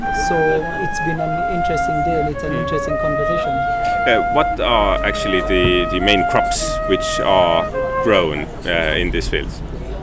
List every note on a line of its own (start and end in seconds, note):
0.00 0.57 G5
0.59 1.16 G#5
1.17 2.31 F5
2.33 2.88 C#5
2.88 3.43 D#5
3.43 4.57 F5
4.58 5.99 D#5
5.99 6.56 F5
6.57 7.71 D#5
7.72 8.29 C5